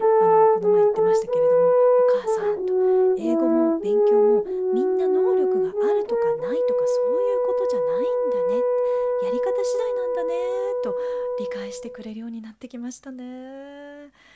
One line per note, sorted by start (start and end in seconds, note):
0.00 0.61 A4
0.61 0.93 G#4
0.95 1.26 A4
1.27 2.23 B4
2.23 2.39 A4
2.40 2.56 G#4
2.57 3.19 F#4
3.19 3.80 E4
3.80 4.44 G#4
4.45 5.72 F#4
5.72 6.04 G#4
6.08 6.39 A#4
6.39 12.13 B4